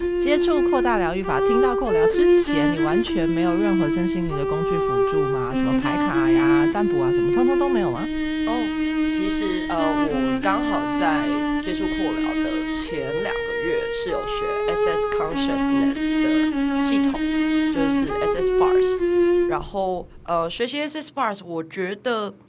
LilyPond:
\new Staff \with { instrumentName = "viola" } { \time 4/4 \tempo 4 = 98 f'2 g'4 a'8 f'8 | d'8 e'16 f'16 e'2 g'4~ | g'4 c'8 d'8 e'4 f'4~ | f'4 dis'2. |
d'8 c'8 d'2 dis'4~ | dis'4 ais'2 gis'4~ | gis'4 cis'4 dis'4 cis'4 | dis'4 cis'8 gis'8 fis'4 f'4 | }